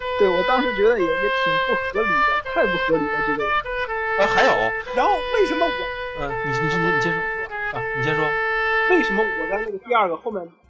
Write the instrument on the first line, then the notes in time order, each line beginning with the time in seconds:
oboe
0.00 B4
0.98 C5
1.94 D5
2.44 C5
2.92 A4
3.38 D5
3.64 B4
3.87 A4
4.86 B4
6.28 A4
7.49 G#4
7.74 A4